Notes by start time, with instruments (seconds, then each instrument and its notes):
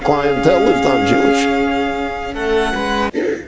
0.00 cello C#4, viola C#4, violin G#4 F5
2.34 cello A3, violin A4 F#5
2.74 cello G#3, violin B4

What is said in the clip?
clientele is not Jewish.